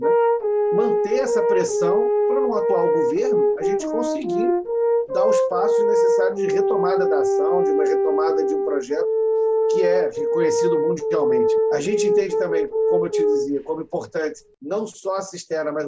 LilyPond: \new Staff \with { instrumentName = "horn" } { \time 4/4 \tempo 4 = 142 ais'4 gis'2 ais'4 | gis'2 ais'4. gis'8~ | gis'8 g'8 dis'4 f'4 ais'4 | c''4 ais'2 g'4~ |
g'1~ | g'4 a'2. | ais'2 a'2 | gis'4 a'8 gis'8 a'4 gis'4 | }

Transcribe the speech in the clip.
Né? Manter essa pressão para, no atual governo, a gente conseguir dar os passos necessários de retomada da ação, de uma retomada de um projeto que é reconhecido mundialmente. A gente entende também, como eu te dizia, como importante não só a cisterna, mas